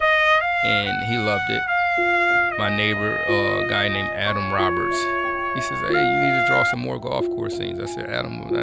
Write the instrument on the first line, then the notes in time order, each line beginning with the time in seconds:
trumpet
0.00 D#5
0.40 F5
0.85 F#5
1.68 F5
2.51 D#5
4.24 C#5
5.92 F5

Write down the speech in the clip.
And he loved it. My neighbor, uh, a guy named Adam Roberts, he says, "Hey, you need to draw some more golf course scenes." I said, "Adam,